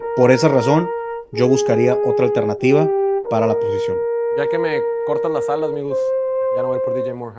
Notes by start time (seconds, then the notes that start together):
0.00 A#4
1.33 G#4
2.58 G4
3.24 A#4
5.89 C5